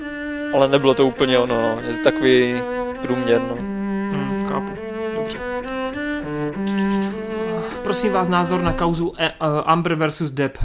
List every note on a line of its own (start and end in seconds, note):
0.00 0.59 D4
0.59 1.17 A#3
1.17 1.46 C4
1.48 1.78 D4
1.79 2.38 D#4
2.38 2.95 B3
2.95 3.55 C4
3.57 4.75 G3
4.75 5.34 A3
5.36 5.64 B3
5.64 5.93 C4
5.93 6.23 D4
6.23 6.53 D3
6.55 7.11 G3
7.11 7.70 A3
7.73 8.31 B3
8.31 8.91 C4